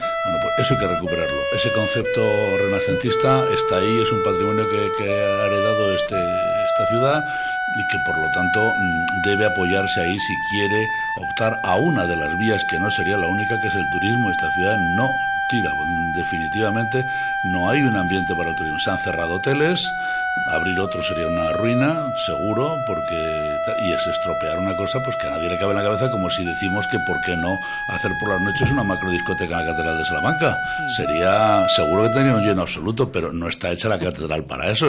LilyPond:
\new Staff \with { instrumentName = "clarinet" } { \time 4/4 \tempo 4 = 59 e''4 cis''4 b'4 a'4~ | a'4 d''4 e''4 fis''4~ | fis''2 a''4 g''4~ | g''1~ |
g''2.~ g''8 fis''8~ | fis''8 dis''4 e''2~ e''8~ | e''2 fis''4 gis''4~ | gis''4 fis''4. e''4. | }